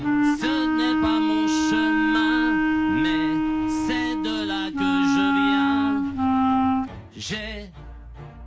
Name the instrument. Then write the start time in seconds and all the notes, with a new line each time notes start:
clarinet
0.00 D4
0.37 D#4
4.72 C#4
6.13 C4